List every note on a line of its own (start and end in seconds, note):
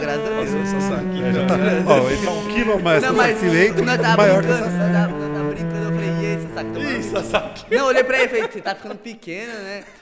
0.00 0.46 A3
0.47 0.94 G3
0.95 1.86 F#3
1.86 2.79 G#3
2.80 3.70 A3
3.70 4.62 E3
4.63 5.09 F3
5.09 5.55 D3
5.56 6.47 E3
6.47 7.40 A2